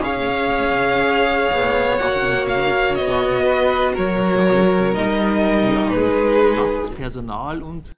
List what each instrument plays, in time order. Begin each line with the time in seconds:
0.00 cello C#4, viola G#4, violin C#5 F5
1.52 cello B3
1.97 cello A#3, viola F#4, violin F#5
2.48 violin F5
2.95 cello B3, violin D#5
3.43 violin B4
3.93 cello F#3, violin A#4 C#5
4.93 cello G3, viola D#4, violin D#5
5.90 cello G#3, violin G#4 B4